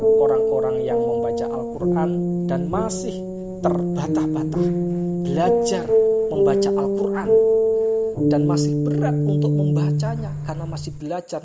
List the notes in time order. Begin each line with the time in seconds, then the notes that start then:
0.00 A3
0.88 A#3
1.80 F3
2.71 F#3
3.62 F3
4.04 D#3
4.54 F3
5.43 A#3
5.87 A3
6.33 G3
7.24 A3
8.16 D3